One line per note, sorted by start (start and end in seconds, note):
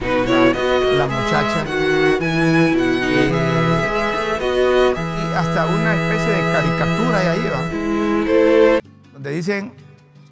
0.01 0.54 B2
0.01 0.26 D#4
0.01 0.55 F#4
0.01 0.26 B4
0.26 0.54 E4
0.26 0.53 C#5
0.53 0.82 B3
0.53 1.07 F#4
0.53 8.26 B4
0.53 1.08 D#5
0.83 1.09 A#3
1.07 1.64 G#3
1.07 1.62 G#4
1.07 1.65 E5
1.65 2.20 D#3
1.65 2.20 F#4
1.65 2.20 F#5
2.20 2.72 E3
2.20 3.01 E4
2.20 2.75 G#5
2.72 3.27 B2
2.72 3.32 F#5
3.01 3.28 D#4
3.27 3.82 E3
3.27 4.39 G#4
3.27 4.40 E5
3.86 4.13 G#3
4.15 4.40 A3
4.40 4.95 B3
4.40 4.94 F#4
4.40 4.94 D#5
4.94 7.71 E3
4.94 7.69 G#4
4.94 8.24 E5
7.70 8.26 G#3
7.70 8.80 E4
8.26 8.80 A3
8.26 8.80 A4
8.26 8.80 C5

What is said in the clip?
La, la muchacha. Eh, y hasta una especie de caricatura ahí va, donde dicen